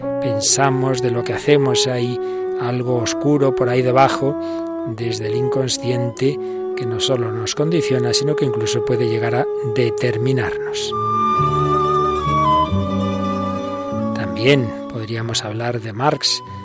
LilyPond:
\new Staff \with { instrumentName = "horn" } { \time 4/4 \tempo 4 = 127 cis'4 fis'2 gis'4 | fis'2 e'4 fis'4 | e'2~ e'8 fis'8 gis'4 | cis'4 fis'2. |
gis'1~ | gis'1 | fis'2 dis'4 cis'4~ | cis'1 | }